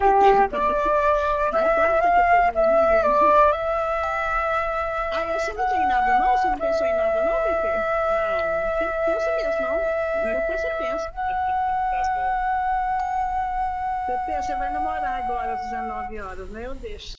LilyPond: \new Staff \with { instrumentName = "flute" } { \time 4/4 \tempo 4 = 119 g'4 d''2 e''4 | f''4 e''4 d''4 e''4~ | e''2. fis''4~ | fis''4 e''2.~ |
e''1~ | e''2 fis''2~ | fis''1~ | fis''1 | }